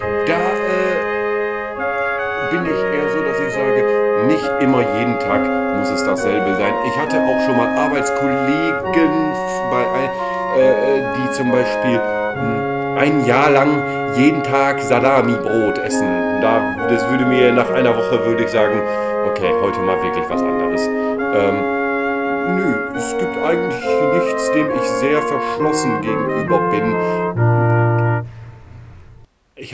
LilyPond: <<
  \new Staff \with { instrumentName = "trumpet" } { \time 4/4 \tempo 4 = 68 dis''2 f''8 fis''8 dis''4~ | dis''4 f''2 fis''8 ais''8 | gis''4 f''4 ais''2 | gis''4. fis''8 f''2~ |
f''4. fis''8 gis''4 fis''8 f''8 | dis''2 cis''4 dis''4 | f''2 fis''4 f''8 dis''8 | cis''4 c''8 cis''16 dis''16 c''4 ais'4 | }
  \new Staff \with { instrumentName = "horn" } { \time 4/4 c''2 cis''2 | c''4 cis''2. | dis''4 cis''2.~ | cis''4 c''4 gis'2~ |
gis'2. cis''4~ | cis''4 c''4 ais'4 gis'4~ | gis'2 ais'4 c''4~ | c''8 ais'4 a'16 g'16 a'4 f'4 | }
  \new Staff \with { instrumentName = "trombone" } { \time 4/4 gis'2. ais'4 | gis'2. fis'8 f'8 | dis'4 gis'4 fis'4. f'8 | dis'8 cis'8 dis'4 cis'2~ |
cis'2 dis'4 cis'4 | ais'4 gis'4 f'8 fis'8 f'8 dis'8 | cis'2. c'4 | cis'8 f'8 fis'8 c'8 f'8 dis'8 d'4 | }
  \new Staff \with { instrumentName = "tuba" } { \time 4/4 gis2 cis'4 fis4 | gis4 cis'4 c'4 ais4 | c'4 cis'4 fis2 | gis2 cis2~ |
cis4 cis'4 c'4 ais8 gis8 | fis4 gis4 ais4 c'4 | cis'2 ais4 a4 | ais4 dis4 f4 ais,4 | }
>>